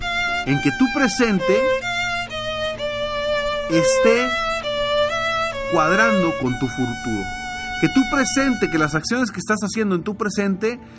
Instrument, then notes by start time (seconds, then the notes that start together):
violin
0.01 F5
0.46 G5
1.38 C5
1.81 F5
2.30 D#5
2.78 D5
3.70 C5
4.16 E5
4.63 D5
5.09 E5
5.52 C#5
6.46 F#5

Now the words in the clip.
en que tu presente esté cuadrando con tu futuro. Que tu presente, que las acciones que estás haciendo en tu presente,